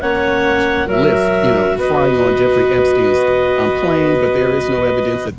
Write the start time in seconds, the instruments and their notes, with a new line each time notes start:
0.00 bassoon A#3, viola C#4, clarinet C#5 F#5
0.86 bassoon F#3, viola F#4, clarinet A#4 E5
1.76 bassoon B3, clarinet B4 D#5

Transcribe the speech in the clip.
list, you know, flying on Jeffrey Epstein's um, plane, but there is no evidence at